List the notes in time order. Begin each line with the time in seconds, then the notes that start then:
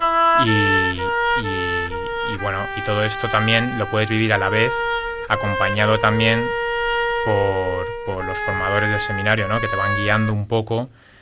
0.00 E4
0.46 A4
0.97 A#4
1.43 A4
1.90 A#4
2.37 G4
4.31 A#4
5.29 C5
5.77 A#4
8.18 G#4
9.36 C#5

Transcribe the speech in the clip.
y, y, y, bueno, y todo esto también lo puedes vivir a la vez acompañado también por, por los formadores del seminario, ¿no? que te van guiando un poco